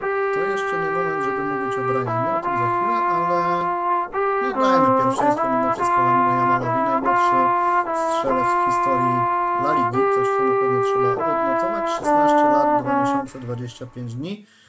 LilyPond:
\new Staff \with { instrumentName = "trombone" } { \time 4/4 \tempo 4 = 145 g'1~ | g'4 e'4 f'2~ | f'2 g'4 c'4~ | c'8 d'8 e'4 f'2 |
e'4 f'2 e'4 | f'1 | g'2. e'4~ | e'4 d'2 cis'4 | }